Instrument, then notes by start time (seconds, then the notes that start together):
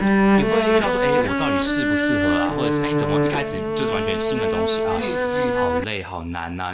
cello
0.00 G3
0.41 A3
0.83 B3
1.27 C#4
1.65 D4
2.48 D3
3.35 A3
5.00 B3